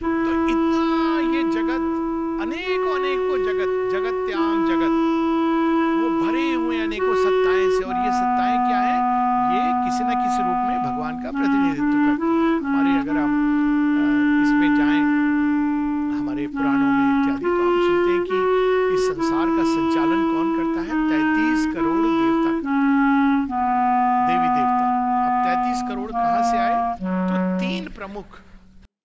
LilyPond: \new Staff \with { instrumentName = "clarinet" } { \time 4/4 \tempo 4 = 69 e'2. fis'4~ | fis'4 e'2. | fis'4 b2.~ | b4 cis'8 d'8 e'8 cis'8 d'4~ |
d'2. cis'4 | f'4 fis'4 e'2 | dis'4 e'4 cis'4 b4~ | b2 ais4 fis4 | }